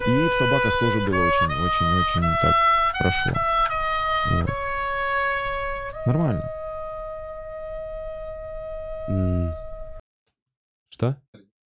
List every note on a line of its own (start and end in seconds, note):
0.00 1.10 B4
1.11 1.48 C#5
1.48 2.21 D#5
2.21 2.93 E5
2.93 3.30 F#5
3.34 3.69 E5
3.69 4.43 D#5
4.46 5.93 C#5
5.93 10.00 D#5